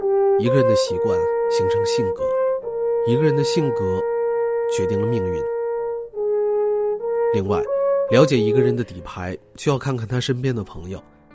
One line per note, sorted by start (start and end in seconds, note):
0.00 0.44 G4
0.44 0.86 C5
0.86 2.18 A#4
2.18 2.61 C5
2.63 6.13 A#4
6.13 6.99 G#4
6.99 7.43 A#4
7.45 7.65 G#4
7.65 8.08 C#5
8.08 8.30 C5
8.33 8.77 G#4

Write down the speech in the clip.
一个人的习惯形成性格，一个人的性格决定了命运。”另外，了解一个人的底牌，就要看看他身边的朋友。